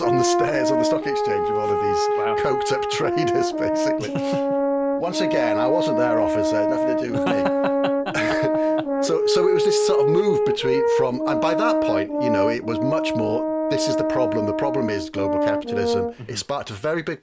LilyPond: \new Staff \with { instrumentName = "horn" } { \time 4/4 \tempo 4 = 119 f'4 dis'4 gis'2~ | gis'2 f'4 dis'4 | cis'2 dis'2~ | dis'2 cis'2 |
dis'4. cis'8 gis'2~ | gis'4 ais'4 dis'2 | d'4 dis'2.~ | dis'2 d'4 ais4 | }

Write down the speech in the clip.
on the stairs of the stock exchange with all of these Wow. coked up traders, basically. Once again, I wasn't their officer; nothing to do with me. so so it was this sort of move between from and by that point you know it was much more this is the problem the problem is global capitalism mm-hmm. it sparked a very big